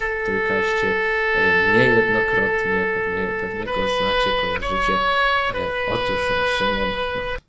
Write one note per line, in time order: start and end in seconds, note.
0.00 3.66 A4
3.66 4.58 B4
4.61 5.53 C#5
5.53 7.38 B4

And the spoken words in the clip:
w Trójkaście e, niejednokrotnie, pewnie, pewnie go znacie, kojarzycie. E, otóż no, Szymon no,